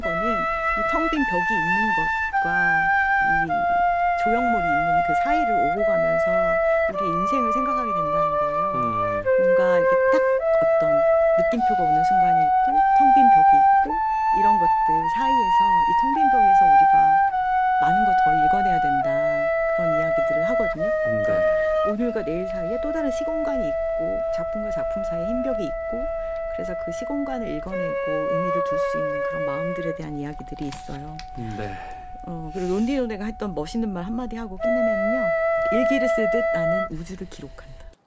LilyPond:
\new Staff \with { instrumentName = "flute" } { \time 4/4 \tempo 4 = 52 e''4 a''4 g''4 f''4~ | f''4 e''4 d''2 | c''4 e''4 fis''4 g''4 | a''4 ais''4 g''4 fis''4~ |
fis''8 e''4. dis''4 e''4~ | e''1 | cis''2 fis''2~ | fis''2 e''2 | }